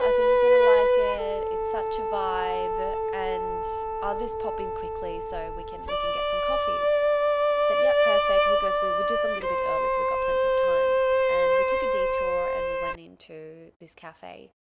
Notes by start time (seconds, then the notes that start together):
0.00 B4
1.18 A4
5.88 D5
9.41 C5